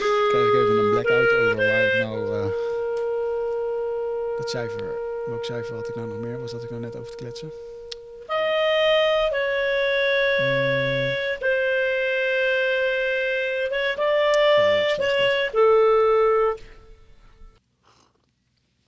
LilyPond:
\new Staff \with { instrumentName = "clarinet" } { \time 4/4 \tempo 4 = 116 gis'2 ais'4 c''4 | ais'1~ | ais'1~ | ais'1 |
dis''2 cis''2~ | cis''2 c''2~ | c''2~ c''8 cis''8 d''4~ | d''4 cis''4 a'2 | }